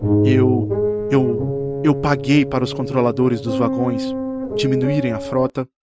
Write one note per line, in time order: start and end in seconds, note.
0.01 0.69 G#2
0.69 1.38 G#3
1.39 3.45 C#3
3.46 4.49 C4
4.50 4.82 G#3
4.82 5.50 C#4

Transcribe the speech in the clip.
Eu. Eu. Eu paguei para os controladores dos vagões diminuírem a frota.